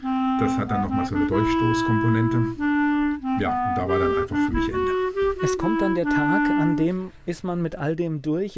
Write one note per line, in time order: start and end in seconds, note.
0.00 0.64 C4
0.64 0.86 B3
0.87 1.08 C4
1.11 1.29 D4
1.29 2.56 E4
2.56 3.19 D4
3.19 3.41 C4
3.42 3.85 B3
3.85 4.28 G4
4.28 4.50 D4
4.50 4.69 E4
4.69 5.12 F#4
5.13 5.34 G4
5.35 5.56 F#4
5.56 5.99 E4
6.01 6.87 D4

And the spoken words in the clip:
das hat dann nochmal so eine Durchstoßkomponente. Ja, und da war dann einfach für mich Ende. Es kommt dann der Tag, an dem ist man mit all dem durch.